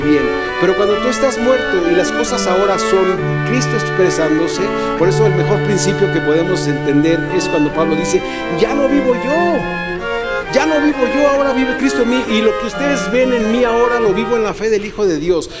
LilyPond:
<<
  \new Staff \with { instrumentName = "oboe" } { \time 4/4 \tempo 4 = 132 d''2 e''4 fis''4 | g''8 fis''8 e''2 d''4~ | d''2 e''4 fis''4~ | fis''1 |
a''4 g''2. | a''4 gis''4 f''4 g''4 | gis''4 g''4 f''4 dis''4 | f''4 ais'8 c''8 d''4 dis''4 | }
  \new Staff \with { instrumentName = "violin" } { \time 4/4 a'4 b'8 d''4 cis''8 d''4~ | d''2 cis''4 a'4~ | a'1~ | a'1~ |
a'4 b'4 c''2~ | c''2 cis''8 c''8 ais'4 | c''4 ais'4 gis'8 ais'8 c''4 | d''4 dis''4 ais'2 | }
  \new Staff \with { instrumentName = "cello" } { \time 4/4 fis'2 a'2 | d'4 b'4 a'8 g'8 fis'4~ | fis'2 cis'4 d'4~ | d'1~ |
d'2 e'2 | f'2 ais'8 gis'8 g'8 f'8 | dis'8 c'8 cis'8 dis'8 f'8 g'8 gis'4~ | gis'4 ais'8 gis'16 g'16 f'4 g'4 | }
  \new Staff \with { instrumentName = "double bass" } { \time 4/4 d'8 cis'8 b4 a4 d'8 cis'8 | b8 a8 g4 a4 d4~ | d4 d'4 a4 d4~ | d1 |
fis4 g4 c'8 ais8 a8 g8 | f8 g8 f4 ais4 dis'8 cis'8 | c'8 gis8 ais8 c'8 cis'4 gis4 | f4 g8 gis8 ais4 dis4 | }
>>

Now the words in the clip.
bien. Pero cuando tú estás muerto y las cosas ahora son Cristo expresándose, por eso el mejor principio que podemos entender es cuando Pablo dice, ya no vivo yo. Ya no vivo yo, ahora vive Cristo en mí. Y lo que ustedes ven en mí ahora lo vivo en la fe del Hijo de Dios.